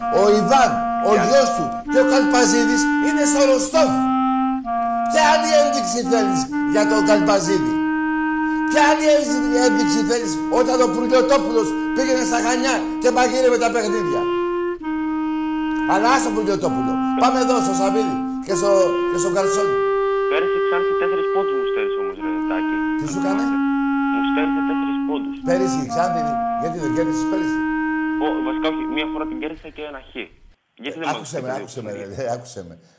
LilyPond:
\new Staff \with { instrumentName = "clarinet" } { \time 4/4 \tempo 4 = 65 ais2 d'2 | c'4 ais4. c'8 d'4 | dis'2 d'4 dis'4~ | dis'2. f'4 |
dis'2 c'2 | f'4 g'2. | dis'4 cis'2~ cis'8 c'8 | ais4 dis'2. | }